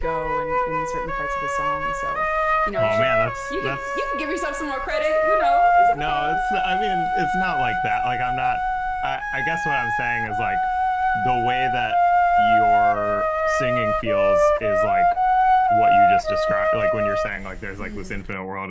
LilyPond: \new Staff \with { instrumentName = "flute" } { \time 4/4 \tempo 4 = 111 b'2 cis''2 | dis''4 e''4 cis''2~ | cis''4 dis''4 f''4 fis''4~ | fis''1~ |
fis''4 gis''2 fis''4~ | fis''2 f''2 | dis''2 d''4 dis''8 f''8 | fis''4 f''4 dis''2 | }